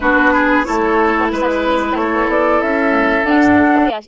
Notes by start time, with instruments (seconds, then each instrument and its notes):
0.00 bassoon B3, clarinet D4, oboe F#4, flute B4
0.33 oboe G#4
0.64 bassoon A3, clarinet E4, oboe A4, flute C#5
1.32 bassoon G#3, oboe B4, flute B4
1.93 bassoon A3, flute C#5
1.99 oboe A4
2.28 bassoon B3, flute D5
2.61 bassoon C#4, flute E5
3.24 bassoon D4, clarinet D4, flute F#5